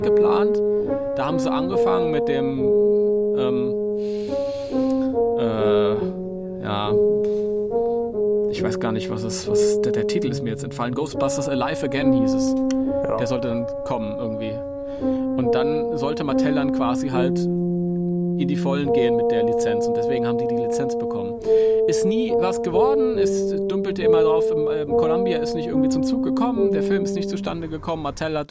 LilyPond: \new Staff \with { instrumentName = "tuba" } { \time 4/4 \tempo 4 = 70 gis4 cis'8 c'8 ais4 gis4~ | gis4 cis'8 c'8 ais8 gis8 fis4 | gis4 ais8 gis8 fis4 gis4 | cis4 cis'4 c'4 cis'4~ |
cis'4. c'8 ais4 c'4 | f2 ais2~ | ais4 a4 ais8 a8 g4 | a4 ais4 c'4 g4 | }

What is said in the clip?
geplant. Da haben sie angefangen mit dem, ähm, äh, ja, ich weiß gar nicht, was es, was der, der Titel ist mir jetzt entfallen. Ghostbusters Alive Again hieß es. Ja. Der sollte dann kommen irgendwie. Und dann sollte Mattel dann quasi halt in die Vollen gehen mit der Lizenz und deswegen haben die die Lizenz bekommen. Ist nie was geworden, ist dümpelte immer drauf, ähm, Columbia ist nicht irgendwie zum Zug gekommen, der Film ist nicht zustande gekommen, Mattel hat